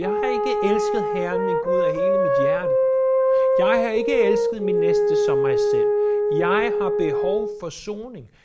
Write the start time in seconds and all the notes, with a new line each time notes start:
0.01 G#4
1.31 A#4
1.63 C5
1.94 C#5
2.60 C5
3.93 A#4
4.57 G#4